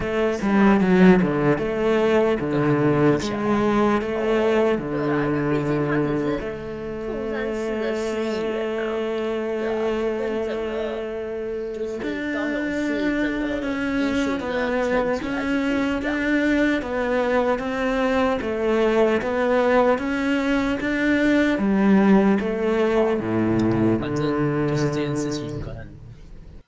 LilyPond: \new Staff \with { instrumentName = "cello" } { \time 4/4 \tempo 4 = 75 a8 g8 fis8 d8 a4 d4 | gis4 a4 d2 | a1~ | a2. d'4~ |
d'4 cis'4 b4 cis'4 | d'4 b4 c'4 a4 | b4 cis'4 d'4 g4 | a4 a,4 d2 | }